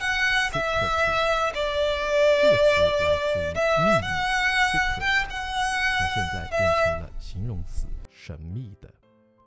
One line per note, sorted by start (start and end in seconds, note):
0.00 0.50 F#5
0.52 1.52 E5
1.54 3.54 D5
3.55 4.02 E5
4.02 5.00 F#5
5.00 5.25 G5
5.30 6.51 F#5
6.51 7.01 E5